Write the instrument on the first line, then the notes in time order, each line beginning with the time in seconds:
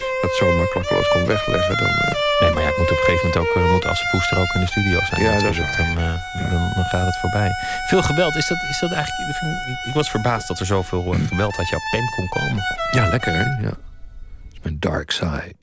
violin
0.00 C5
0.83 D5
1.30 D#5
1.71 F5
2.13 D5
2.54 C5
3.39 A#4
3.82 F5
4.70 G5
5.10 A5
5.53 G5
5.98 F#5
11.29 G5
11.49 A5
12.32 G5
12.57 F#5
12.77 E5
13.19 F#5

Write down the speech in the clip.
dat zomaar klakkeloos kon wegleggen, dan... eh, Nee, maar ja, ik moet op een gegeven moment ook... Uh, moet Assepoester ook in de studio zijn. Ja, dat is natuurlijk. waar, dan, ja. dan, dan gaat het voorbij. Veel geweld. Is dat, is dat eigenlijk... ik, ik was verbaasd dat er zoveel geweld uit jouw pen kon komen. Ja, lekker hè? Ja. Dat is mijn dark side.